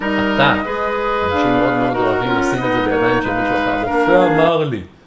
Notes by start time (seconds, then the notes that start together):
0.00 G3 D#4 A#4 D#5
0.64 G#3 G#4 B4
1.29 D4 F5
1.92 D#4 F#4 A#4 F#5
2.24 C#4 F4
2.56 B3 D#4 D#5
2.89 A#3 C#5
3.23 G#3 B4 F5
3.86 A#3 D4 A#4
4.19 G#4